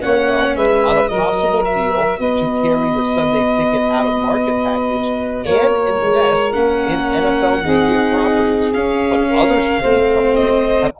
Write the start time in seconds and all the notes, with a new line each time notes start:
0.00 A#3 C#4 C#5 F#5
0.55 G#3 B4 E5
1.07 F#3 F#4 A#4 D#5
1.65 E5
2.19 B3 B4 D#5
5.45 A#3 A#4 C#5
6.00 G#3
6.52 A#3 C#4 F#5
7.63 C4 D#4 G#4
8.73 C#4 F5
9.27 A#4
9.81 A3 C4 C5
10.35 D#5